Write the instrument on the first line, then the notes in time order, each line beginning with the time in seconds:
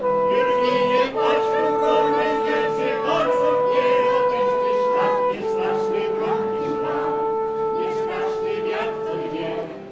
saxophone
0.00 B4
1.11 A4
3.23 B4
5.35 A4